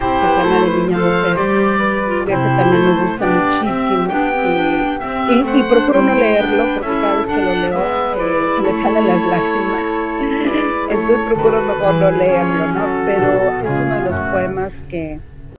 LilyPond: <<
  \new Staff \with { instrumentName = "oboe" } { \time 4/4 \tempo 4 = 132 c''2 f''4 d''4~ | d''4 c''2 d''4 | e''4 g''2 e''4 | fis''4 g''2 e''4 |
fis''4 e''4 d''4 cis''4~ | cis''2. d''4 | cis''4 b'2 cis''4 | a'2 gis'4 fis'4 | }
  \new Staff \with { instrumentName = "flute" } { \time 4/4 g'4 a'8 b'8 c''2 | b'4 g'4 a'4 g'4~ | g'1 | c''2 b'4 a'4~ |
a'4 b'2 a'4~ | a'2. b'4 | a'2 gis'2 | fis'2 f'4 cis'4 | }
  \new Staff \with { instrumentName = "clarinet" } { \time 4/4 e'2 a'4 g'4~ | g'8 f'8 e'2 d'4 | c'4 d'8 c'8 d'4 c'4~ | c'8 d'8 e'4 d'4 e'4 |
d'4 b4 e'2~ | e'1~ | e'4 fis'4 e'4 cis'4~ | cis'4 d'8 b8 gis8 a16 b16 a4 | }
  \new Staff \with { instrumentName = "double bass" } { \time 4/4 c'8 b8 a4 f4 g4~ | g4 c4 a4 b4 | c'4 b2 c'8 b8 | a4 g8 a8 b4 cis'4 |
d'4 gis2 a4~ | a2. gis4 | a4 dis4 e4 f4 | fis4 b,4 cis4 fis,4 | }
>>